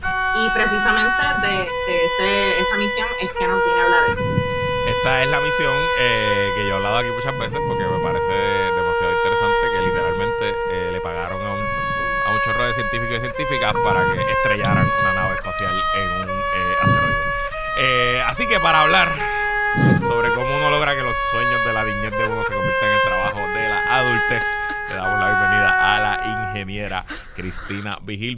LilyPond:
\new Staff \with { instrumentName = "oboe" } { \time 4/4 \tempo 4 = 72 fis'2 b'2 | ais'4 b'2.~ | b'4 ais'2.~ | ais'4. cis''2~ cis''8 |
c''8 ais'8 c''8 cis''4 dis''4 cis''8~ | cis''4 dis''4 cis''4 gis'4 | ais'8 c''8 cis''4. c''16 ais'16 c''4 | gis'2 fis'2 | }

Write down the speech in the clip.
Y precisamente de, ese, esa misión es que nos viene a hablar él. Esta es la misión eh, que yo he hablado aquí muchas veces porque me parece demasiado interesante que literalmente eh, le pagaron a un, chorro de científicos y científicas para que estrellaran una nave espacial en un eh, asteroide. así que para hablar sobre cómo uno logra que los sueños de la niñez de uno se conviertan en el trabajo de la adultez. Le damos la bienvenida a la ingeniera Cristina Vigil.